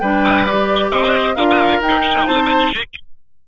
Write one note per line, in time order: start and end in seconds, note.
0.00 0.91 G3
0.00 0.48 D4
0.00 0.91 B4
0.00 0.45 G5
0.45 1.36 G4
0.45 0.90 D5
0.91 1.36 C4
0.91 1.35 C5
0.91 1.35 D#5
1.35 1.80 D4
1.35 1.82 F4
1.35 2.26 A#4
1.35 1.80 F5
1.80 2.26 D#4
1.80 2.73 D#4
1.80 2.26 G5
2.26 2.72 C4
2.26 2.72 C5
2.26 2.72 A5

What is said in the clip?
Je parlais justement avec euh, Charles le Magnifique.